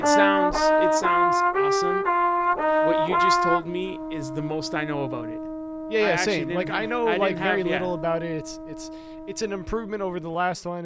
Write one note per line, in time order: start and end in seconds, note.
0.01 0.53 D4
0.54 1.03 D#4
1.03 1.54 F4
1.54 2.05 G4
2.05 2.57 F4
2.57 3.09 D#4
3.12 3.61 F4
3.61 10.34 D#4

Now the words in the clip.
It sounds it sounds awesome. What you just told me is the most I know about it. Yeah, yeah, actually same. Like I know I like very have- yeah. little about it. It's it's it's an improvement over the last one.